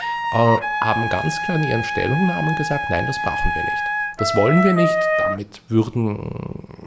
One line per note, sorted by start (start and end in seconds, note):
0.00 0.59 A#5
0.61 4.17 G#5
4.17 4.75 E5
4.75 5.35 D#5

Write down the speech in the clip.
äh, haben ganz klar in ihren Stellungnahmen gesagt, nein, das brauchen wir nicht. Das wollen wir nicht. Damit würden,